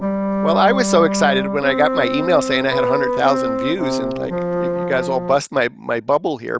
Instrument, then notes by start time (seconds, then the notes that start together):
bassoon
0.00 G3
1.59 C4
2.68 B3
3.22 C4
3.76 C3
4.29 F3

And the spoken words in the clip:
Well, I was so excited when I got my email saying I had 100,000 views, and like you, you guys all bust my, my bubble here.